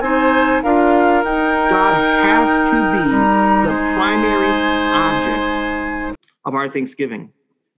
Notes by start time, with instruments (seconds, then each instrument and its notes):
0.00 bassoon C4, clarinet D#4, oboe C5, flute G#5
0.62 bassoon D4, clarinet F4, oboe A#4, flute F5
1.23 bassoon D#4, clarinet D#4, flute G5
3.08 bassoon G3, flute A#5
3.67 bassoon G#3, oboe C5, flute G#5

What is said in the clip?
God has to be the primary object of our Thanksgiving.